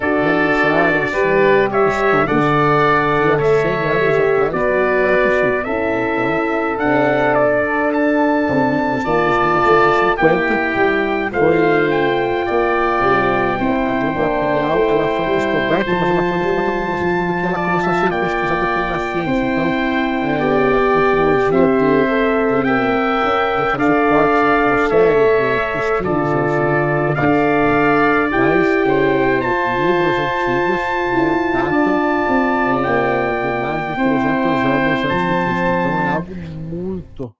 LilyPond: <<
  \new Staff \with { instrumentName = "trumpet" } { \time 4/4 \tempo 4 = 53 d''4. e''8 fis''4 e''4 | d''4 e''4 fis''8 d''8 a''4~ | a''4 g''4 f''8 g''4.~ | g''2 a''2 |
g''2. e''4 | g''4 f''4 e''4 d''4 | f''4 g''4 a''2~ | a''4 g''2 a''4 | }
  \new Staff \with { instrumentName = "oboe" } { \time 4/4 a'4 b'8 cis''8 d''4 cis''4 | b'4 a'2. | d''4 g'4 c''4 d''4 | c''2.~ c''8 d''16 e''16 |
d''4 c''4 d''4 c''4 | e''4 d''4 cis''4 a'4 | d''4. c''2~ c''8 | d''2 c''2 | }
  \new Staff \with { instrumentName = "horn" } { \time 4/4 fis'4 g'4 a'4. g'8 | fis'4 e'4 d'2 | f'4 e'4 f'2 | e'8 d'8 e'4 f'2~ |
f'4 e'4 g'4. a'8 | ais'4 a'2 f'4 | a'4 g'4 f'2~ | f'2 e'4 c'4 | }
  \new Staff \with { instrumentName = "tuba" } { \time 4/4 d'4 g4 d4 a4 | b4 cis'4 d'4. c'8 | ais8 a8 ais8 g8 a4 ais8 g8 | c'8 ais8 a8 g8 f8 g8 f4 |
ais4 c'4 b4 c'4~ | c'8 cis'8 d'4 a4 d4 | d'4 e'4 f'4. e'8 | d'8 c'8 ais4 c'4 f4 | }
>>